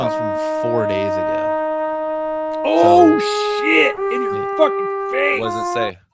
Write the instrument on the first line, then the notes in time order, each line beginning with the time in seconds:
trombone
0.00 D#4
2.96 G#4
3.96 G4
5.41 F4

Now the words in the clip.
one's from four days ago. Oh So- shit! In your Yeah. fucking face. What does it say?